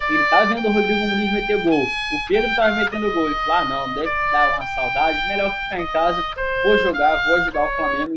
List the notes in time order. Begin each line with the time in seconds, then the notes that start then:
0.00 D5
0.56 G5
1.71 G#5
2.33 G5
2.61 F5
2.91 D#5
4.04 D5
4.60 G5
5.77 D#5
6.36 C5
6.93 F5
7.53 C#5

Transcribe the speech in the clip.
Ele tá vendo o Rodrigo Muniz meter gol. O Pedro estava metendo gol. Ele falou: ah, não, deve dar uma saudade, melhor que ficar em casa. Vou jogar, vou ajudar o Flamengo.